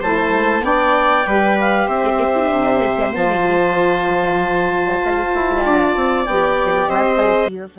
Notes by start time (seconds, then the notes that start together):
0.00 A3 E4 C5 A5
0.61 B3 D4 D5 G5
1.26 G3 G4 B4
1.59 F5
1.87 C4 C5 E5
2.50 C3
3.13 F3 F4 A5
5.02 F4
5.34 E4
5.64 D4 D5
5.95 C4
6.25 B3 G4 G5
6.87 C4 C5 D#5
7.16 G#4